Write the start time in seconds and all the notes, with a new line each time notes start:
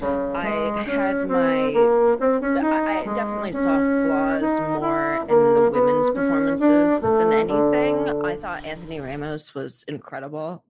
0.00 C#3
0.42 G#3
0.85 C#4
1.28 C4
1.73 A#3
2.20 C4
2.40 C#4
2.61 D#4
3.04 G#3
3.52 C#4
4.40 D#4
4.81 E4
5.28 A#3
5.72 B3
6.13 C#4
6.59 D4
7.01 A3
7.47 D3